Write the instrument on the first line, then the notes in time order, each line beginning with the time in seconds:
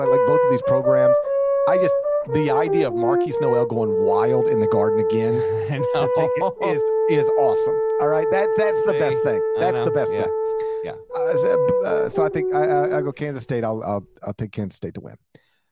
horn
0.01 B4
0.61 C#5
0.83 D5
1.24 C#5
2.03 D5
2.28 A#4
2.46 A4
2.66 G4
2.88 F4
3.30 A#4
3.71 A4
5.75 B4
6.57 A4
11.09 B4
11.88 A4
12.13 G4
12.30 F#4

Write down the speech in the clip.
I like both of these programs. I just the idea of Markquis Nowell going wild in the garden again I know. to take it is is awesome. All right, that that's the best thing. That's the best Yeah. thing. Yeah. Uh, so, uh, so I think I, I I go Kansas State. I'll I'll I'll take Kansas State to win.